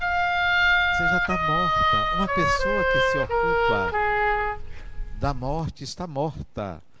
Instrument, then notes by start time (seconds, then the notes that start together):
oboe
0.00 F5
1.28 D#5
2.27 C#5
2.59 C5
3.29 A#4
3.92 G#4